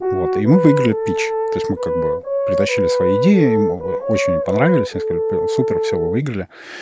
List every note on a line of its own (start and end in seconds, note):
0.00 0.44 F#4
0.44 0.89 B4
0.89 1.76 A4
1.76 2.20 B4
2.23 2.67 C#5
2.67 3.33 B4
3.33 3.77 A4
3.79 4.00 B4
4.00 4.44 C#5
4.44 4.89 B4
4.91 6.22 A4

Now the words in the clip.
Вот, и мы выиграли пич. То есть мы как бы притащили свои идеи, им очень понравились, они сказали, супер, все, вы выиграли.